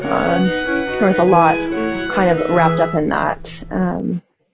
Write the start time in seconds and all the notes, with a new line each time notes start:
0.00 A#3 C#4 C#5 F#5
0.23 B3
0.44 D#4 B4
0.65 C#4 E4
0.85 D#4 F#4
1.07 B3 D#4
1.26 E3 E4 G#5
1.48 G#3
1.71 A3 C#5 F#5
1.91 F#3
2.09 B3 D#4 B4
2.36 E5
2.55 E3 G#4